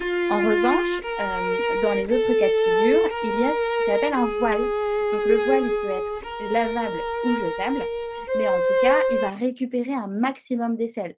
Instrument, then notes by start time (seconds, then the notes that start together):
violin
0.00 F4
1.02 A#4
2.10 A4
3.09 A#4
4.14 G#4
6.23 A#4
8.27 C5